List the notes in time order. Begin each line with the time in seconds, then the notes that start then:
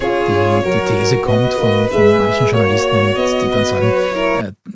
0.00 C#4 F4 G#4 C#5
0.63 F#3 F#4 A#4
1.25 B3 B4 D#5
1.58 A#3
1.90 G#3 G#4 E5
2.52 A#3 F#4 C#5
3.15 B3 D#5
3.51 B4
3.79 F#3 C#5
4.11 E4 A#4